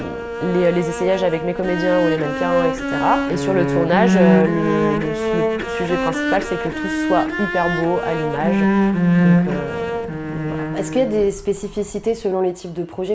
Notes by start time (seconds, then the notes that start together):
0.00 A#3
1.63 D#4
2.21 C4
2.79 C#4
3.31 C#3
3.92 F#3
4.45 G#3
5.03 A3
5.62 A#3
5.88 C4
6.13 D4
6.42 A#3
6.72 D#4
7.29 F4
7.84 A#3
8.42 G3
8.93 F3
9.55 A#3
10.08 D#3